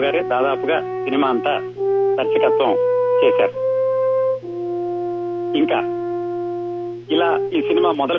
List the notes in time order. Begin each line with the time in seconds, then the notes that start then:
0.00 F#4
1.76 G4
2.20 A4
2.64 B4
3.53 C5
4.42 F4
7.07 G4
7.54 G#4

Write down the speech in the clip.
గారే దాదాపుగా సినిమా అంతా దర్శకత్వం చేశారు. ఇంకా ఇలా ఈ సినిమా మొదలు